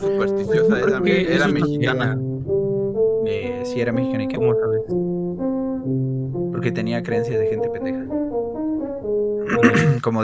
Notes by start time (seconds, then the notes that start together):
0.00 G3
0.46 A3
0.74 G3
0.98 F3
1.24 E3
1.44 D3
1.93 C3
2.47 G3
2.94 A3
3.42 B3
3.92 C4
4.37 A3
4.88 F3
5.38 C4
5.84 C3
6.33 F3
7.10 A#3
7.31 A3
7.57 A#3
7.80 C4
8.09 D4
8.31 A#3
8.54 D#4
8.79 C#4
9.02 G#3
9.52 A#3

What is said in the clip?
Pues supersticiosa, creo era, que mexicana. era. Eh, sí, era mexicana y qué? ¿Cómo sabes? Porque tenía creencias de gente pendeja. Como